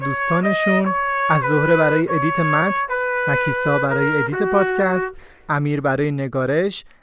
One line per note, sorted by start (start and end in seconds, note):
0.00 0.41 C#5
0.42 0.83 D#5
0.84 1.42 C#5
1.42 2.03 B4
2.07 2.88 C#5
2.88 3.90 B4
3.90 4.31 A#4
4.32 5.14 F#4